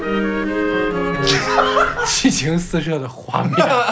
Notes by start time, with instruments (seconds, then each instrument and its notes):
0.00 double bass G3, cello D#4, clarinet A#4, oboe D#5
0.22 oboe C#5
0.47 double bass G#3, clarinet G#4, oboe C5
0.71 double bass F#3
0.91 double bass F3, cello C#4, oboe C#5
1.14 double bass C#3, cello A#3, clarinet G4
1.37 double bass G#3, cello C4, clarinet G#4, oboe D#5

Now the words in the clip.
激激情四射的画面